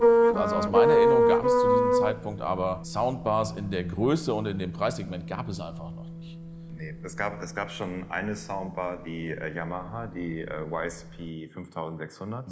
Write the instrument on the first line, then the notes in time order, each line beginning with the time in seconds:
bassoon
0.00 A#3
0.33 G#3
0.72 A#3
1.41 B3
2.11 E3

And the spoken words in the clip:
Also aus meiner Erinnerung gab es zu diesem Zeitpunkt aber Soundbars in der Größe und in dem Preissegment gab es einfach noch nicht. Nee, es gab, es gab schon eine Soundbar, die äh, Yamaha, die äh, YSP 5600.